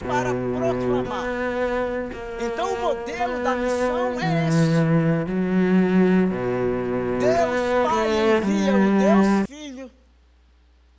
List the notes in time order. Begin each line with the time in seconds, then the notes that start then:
0.02 B2
1.05 B3
2.12 A#3
3.17 B3
4.21 E3
5.26 F#3
6.30 B2
7.36 B3
7.89 A3
8.42 G3